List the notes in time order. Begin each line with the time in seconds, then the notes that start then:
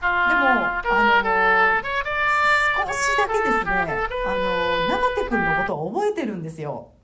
0.01 F4
0.83 A#4
1.23 A4
1.83 C#5
2.04 D5
2.87 C#5
3.27 A4
3.65 G4
3.87 A4
4.10 B4
5.31 G4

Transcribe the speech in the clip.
でもあのー、少しだけですねあのー、永手くんのことは覚えてるんですよ。